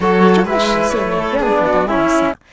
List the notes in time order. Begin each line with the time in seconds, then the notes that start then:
0.00 F#3 F#4 A4 C#5
0.44 G#3 E4 B4 E5
0.89 A3 C#5
1.17 A4
1.39 B3 D4 G#4 D5
1.66 F#4
1.87 C#4 E4 E5